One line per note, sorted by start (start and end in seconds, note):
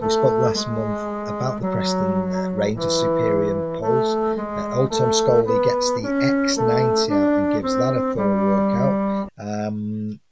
0.00 0.54 A3
0.54 1.61 G#3
1.61 2.70 F#3
2.76 3.81 E3
3.81 4.36 A3
4.36 4.89 G#3
4.89 5.44 A3
5.45 6.00 B3
6.02 6.56 C#4
6.56 7.07 A3
7.07 7.62 D4
7.62 8.16 C4
8.16 9.25 G3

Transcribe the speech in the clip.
We spoke last month about the Preston uh, range of Superior poles. Uh, old Tom Scully gets the X90 out and gives that a thorough workout. Um,